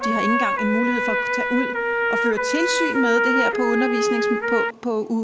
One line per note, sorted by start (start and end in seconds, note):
0.00 0.57 C#5
0.57 1.74 B4
1.74 2.33 A#4
2.36 2.94 B4
2.94 3.53 A#4
3.53 4.41 G#4
4.41 4.70 A#4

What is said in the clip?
De har ikke engang en mulighed for at tage ud og føre tilsyn med det her på, undervisnings, på, på